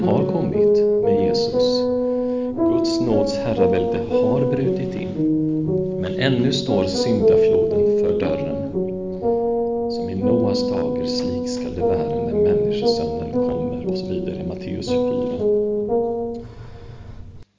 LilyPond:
\new Staff \with { instrumentName = "tuba" } { \time 4/4 \tempo 4 = 117 fis4 gis4 ais4 b4~ | b4 e'4 cis'4 ais4 | b4 fis4 dis4 fis4~ | fis4 cis'8 b8 a4 gis4 |
cis'4 fis4 ais2 | b2. ais4 | gis4 ais4 b4 fis4~ | fis4 b4 gis4 ais4 | }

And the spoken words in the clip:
har kommit med Jesus. Guds nåds herravälde har brutit in. Men ännu står syndafloden för dörren. Som i Noas dagar, slik skall det vara när Människosonen kommer, och så vidare, Matteus 24.